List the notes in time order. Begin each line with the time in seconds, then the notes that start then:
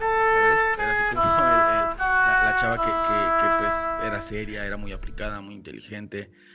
0.00 A4
0.77 G#4
1.15 E4
1.98 F#4
2.76 E4